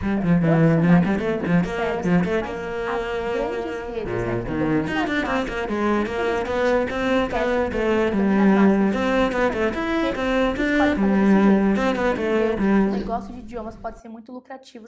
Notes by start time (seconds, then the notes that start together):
0.02 G3
0.22 F3
0.41 E3
0.82 F3
1.05 G3
1.19 A3
1.46 F3
1.64 A#3
2.03 F3
2.24 A3
2.44 A#3
4.05 A#2
4.47 D#3
4.87 D#4
5.07 D4
5.26 C4
5.47 A#3
5.68 G#3
6.06 A#3
6.46 B3
6.90 C4
7.31 B3
7.72 A3
8.12 G3
8.93 C4
9.32 B3
9.53 A3
9.74 E4
10.15 C4
10.56 D4
10.96 G3
11.76 C4
11.95 B3
12.16 A3
12.58 G3